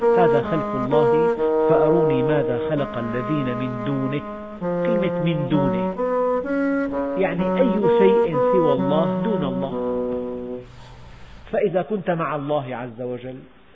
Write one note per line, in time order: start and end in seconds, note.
0.00 0.42 A#3
0.42 0.88 G#3
0.89 1.35 A#3
1.36 2.74 D#3
2.75 4.60 G#3
4.60 5.50 F3
5.50 5.95 F#3
5.95 6.41 B3
6.43 6.89 C#4
6.90 7.36 C#3
7.37 7.80 F#3
7.80 8.27 A#3
8.31 8.76 B3
8.76 9.68 F#3
9.68 10.60 B2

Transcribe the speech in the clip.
هذا خلق الله. فأروني ماذا خلق الذين من دونه. كلمة من دونه. يعني أي شيء سوى الله دون الله. فإذا كنت مع الله عز وجل